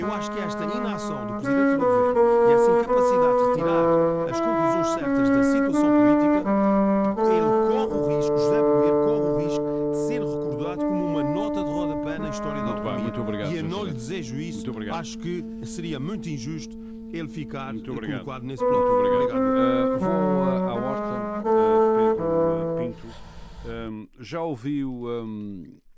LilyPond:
\new Staff \with { instrumentName = "bassoon" } { \time 4/4 \tempo 4 = 84 gis2 cis'8 b8 ais4 | b4 e4 e'4 cis'4 | d'4 g4 a4 d4~ | d2. d'4~ |
d'4 gis2 a4~ | a1~ | a2 b4 c'4 | fis4 gis4 a4 e4 | }